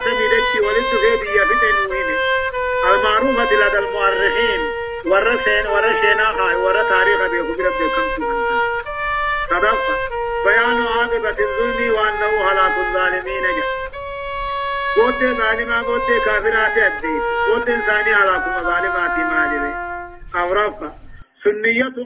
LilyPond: \new Staff \with { instrumentName = "oboe" } { \time 4/4 \tempo 4 = 95 b'4 c''4 d''4 c''4 | b'4 c''4 ais'2 | c''4 a'4 ais'2 | c''4 ais'4 d''4 c''4 |
ais'2 c''4 gis'4~ | gis'4 c''4 cis''2~ | cis''4 c''4 gis'4 ais'4 | gis'4 fis'8 f'2~ f'8 | }